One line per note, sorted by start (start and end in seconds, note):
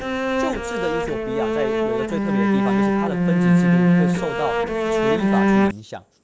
0.00 0.52 C4
0.55 1.07 A#3
1.08 2.09 A3
2.09 3.10 G3
3.10 4.14 F3
4.17 4.67 A#3
4.67 5.19 A3
5.19 5.70 G3